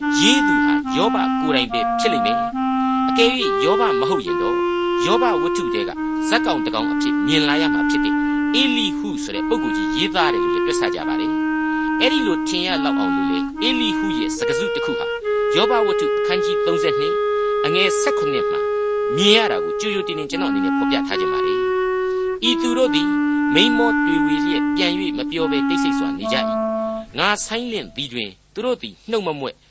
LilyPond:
\new Staff \with { instrumentName = "clarinet" } { \time 4/4 \tempo 4 = 71 d'4 c'4 ais4 c'4 | g'4 f'2 dis'4 | d'2. dis'4 | f'4 dis'2 cis'4 |
dis'4 ais'4 gis'2~ | gis'1 | cis'4 fis'4. e'8 d'4~ | d'2 cis'4 a4 | }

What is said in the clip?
ရေးသူဟာယောဘကိုယ်တိုင်ပဲဖြစ်လိမ့်မယ်အကယ်၍ယောဘမဟုတ်ရင်တော့ယောဘဝတ္ထုတဲကဇက်ကောင်တကောင်အဖြစ်မြင်လာရမှာဖြစ်တဲ့အေလိဟုဆိုတဲ့ပုဂ္ဂိုလ်ကြီးရေးသားတယ်လို့လည်းတွက်ဆကြပါတယ်အဲ့ဒီလိုထင်ရလောက်အောင်လို့လေအေလိဟုရဲ့စကားစုတစ်ခုဟာ ယောဘဝတ္ထုအခန်းကြီး32အငယ်16မှာ မြင်ရတာကိုကြွကြွတင်တင်ကျွန်တော်အနေနဲ့ဖော်ပြထားခြင်းပါလေဤသူတို့သည်မိမောတွေ့ဝေလျက်ပြန်၍မပြောဘဲတိတ်ဆိတ်စွာနေကြ၏ငါဆိုင်လင့်သည်တွင်သူတို့သည်နှုတ်မမွက်